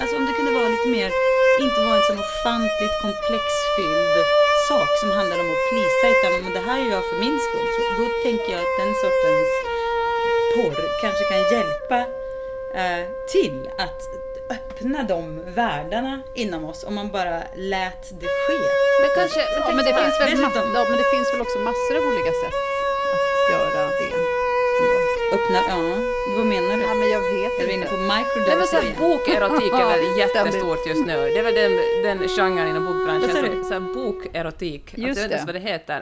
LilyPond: \new Staff \with { instrumentName = "violin" } { \time 4/4 \tempo 4 = 56 ais'4 c''8 d''8 dis''4 d''4~ | d''4 c''4 ais'2 | c''4 ais'4 d''4 c''4~ | c''1~ |
c''4 cis''4 dis''4 cis''4 | b'4 cis''4. b'4 ais'8 | b'2 cis''4 b'4~ | b'4 ais'4 fis'2 | }